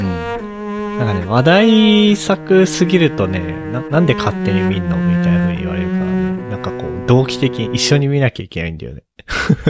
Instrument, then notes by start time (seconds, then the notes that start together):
cello
0.00 A#3
0.39 G#3
1.23 A#3
2.10 D#3
3.91 G#3
4.32 F#3
4.73 F3
5.56 F#3
6.37 B2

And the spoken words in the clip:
うん。なんかね、話題作すぎるとね、な、なんで勝手に見んの？みたいな風に言われるからね。なんかこう、同期的に一緒に見なきゃいけないんだよね。